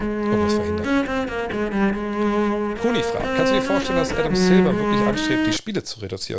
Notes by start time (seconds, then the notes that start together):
0.00 G#3
0.84 C#4
1.06 C4
1.27 A#3
1.52 G#3
1.72 G3
1.93 G#3
2.76 A#3
3.23 C4
3.65 C#4
3.85 C4
4.12 A#3
4.29 F#3
4.70 G#3
5.13 D#4